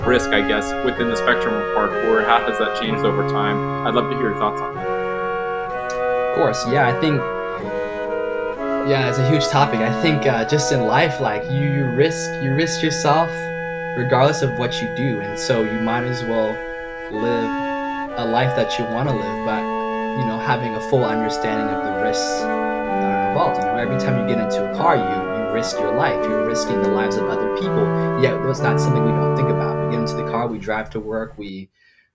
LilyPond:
<<
  \new Staff \with { instrumentName = "flute" } { \time 4/4 \tempo 4 = 63 f''4 dis''2 cis''4~ | cis''2 dis''4 cis''4 | b'4 e''4 fis''2 | gis''1~ |
gis''2 a''4 gis''4 | a''2 fis''2 | g''8 fis''8 e''4 fis''8 e''8 d''4 | b'4 cis''4 d''2 | }
  \new Staff \with { instrumentName = "clarinet" } { \time 4/4 cis''2 c''4 gis'4~ | gis'4 ais'4 b'4 ais'4 | b'8 ais'8 gis'4 cis''4 b'4~ | b'1~ |
b'2 cis''4 d''4 | cis''2 a'4 b'4~ | b'2 ais'4 fis'4 | g'2 fis'2 | }
  \new Staff \with { instrumentName = "trombone" } { \time 4/4 gis'4 ais'4 gis'8 fis'8 f'4~ | f'4 fis'2~ fis'8 e'8 | dis'4 e'2 dis'4 | e'1~ |
e'1~ | e'2 d'2~ | d'4 cis'8 b8 cis'4 d'4~ | d'4 e'4 a2 | }
  \new Staff \with { instrumentName = "double bass" } { \time 4/4 cis'4 fis4 gis4 cis4~ | cis4 fis4 b4 fis4 | gis4 cis'8 b8 a4 b4 | e1 |
e'2 cis'4 b4 | a2 d'8 cis'8 b8 a8 | g8 fis8 g4 fis4 b8 a8 | g8 fis8 e4 d2 | }
>>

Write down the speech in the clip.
of risk I guess within the spectrum of parkour how has that changed over time I'd love to hear your thoughts on that of course yeah I think yeah, it's a huge topic. I think uh, just in life, like you, you risk you risk yourself regardless of what you do, and so you might as well live a life that you want to live, but you know, having a full understanding of the risks that are involved. You know, every time you get into a car, you you risk your life. You're risking the lives of other people. Yeah, that's not something we don't think about. We get into the car, we drive to work, we